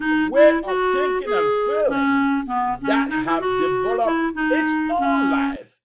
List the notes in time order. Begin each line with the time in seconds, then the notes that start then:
0.00 D#4
0.33 E4
0.64 F#4
1.23 G#4
1.87 C#4
2.46 B3
2.81 C#4
3.08 D#4
3.24 E4
3.39 F#4
4.04 E4
4.33 D#4
4.98 C#4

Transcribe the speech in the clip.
way of thinking and feeling that have developed its own life